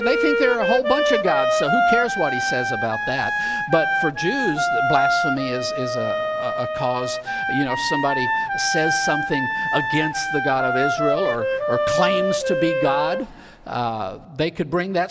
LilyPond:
\new Staff \with { instrumentName = "clarinet" } { \time 4/4 \tempo 4 = 145 ais'4. c''8 d''4 dis''4 | f''4 g''2 gis''4~ | gis''4 g''4 gis''4 f''4~ | f''4 dis''2.~ |
dis''4. g''4 ais''4 a''8~ | a''8 g''2 a''4.~ | a''8 g''4 f''4 e''8 d''8 c''8 | d''2 c''2 | }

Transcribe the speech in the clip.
They think there are a whole bunch of gods, so who cares what he says about that? But for Jews, blasphemy is, is a, a cause. You know, if somebody says something against the God of Israel or, or claims to be God, uh, they could bring that.